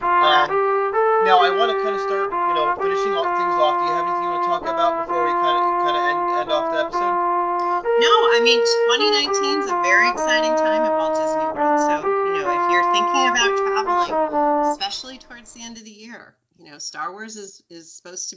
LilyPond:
\new Staff \with { instrumentName = "trombone" } { \time 4/4 \tempo 4 = 130 f'4 g'4 a'4 g'4~ | g'4 f'4 g'4 f'4~ | f'2 e'4 f'4~ | f'2 e'4 f'4~ |
f'4 ais'2~ ais'8 gis'8 | g'4 f'4 dis'2~ | dis'4 d'4 g'4 f'4~ | f'4 g'4 f'8 dis'8 d'4 | }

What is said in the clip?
Um, now I want to kind of start, you know, finishing things off. Do you have anything you want to talk about before we kind of kind of end end off the episode? No, I mean 2019 is a very exciting time at Walt Disney World. So, you know, if you're thinking about traveling, especially towards the end of the year, you know, Star Wars is is supposed to